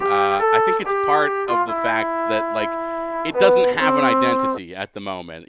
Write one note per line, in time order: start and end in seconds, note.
0.00 0.39 G4
0.39 0.81 A4
0.85 1.48 G4
1.48 1.68 F4
1.68 3.33 E4
3.33 3.74 B3
3.79 4.58 C4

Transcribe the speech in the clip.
uh, I think it's part of the fact that like it doesn't have an identity at the moment.